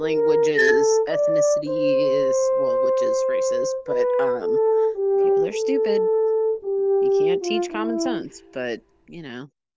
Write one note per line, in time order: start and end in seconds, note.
0.00 0.53 A#4
0.53 1.08 A4
1.09 1.64 D5
1.66 3.86 C5
3.86 4.40 B4
4.40 4.94 A4
4.94 5.49 G4
5.50 6.60 A4
6.63 7.41 G4
7.41 7.68 F4
7.70 8.25 E4